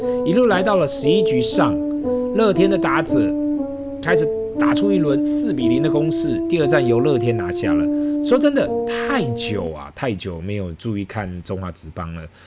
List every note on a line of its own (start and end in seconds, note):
0.00 0.51 B3
0.52 1.02 C#4
1.02 1.52 A3
1.52 2.02 D4
2.03 2.54 B3
2.54 3.05 E4
3.08 3.56 D4
3.56 4.07 C#4
4.07 4.54 A3
4.54 5.56 D4
5.60 6.61 E4
6.61 7.62 F4
7.62 8.64 D4
8.66 9.67 A#3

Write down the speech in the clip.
一路来到了十一局上。乐天的打者开始打出一轮四比零的攻势，第二战由乐天拿下了。说真的，太久啊，太久没有注意看中华职棒了。